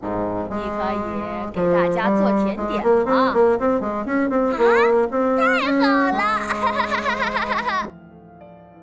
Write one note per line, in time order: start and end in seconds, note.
0.02 0.49 G#2
0.49 1.51 G#3
1.55 2.02 F3
2.02 2.52 G3
2.56 2.82 G#3
2.82 3.05 A#3
3.05 3.30 C4
3.33 3.58 A#3
3.59 3.80 C4
3.80 4.05 G#3
4.05 4.29 C#4
4.29 4.55 C4
4.57 5.08 A#3
5.11 5.61 C4
5.61 6.11 C#4
6.11 7.89 G#3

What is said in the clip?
你可以给大家做甜点吗？啊，太好了！哈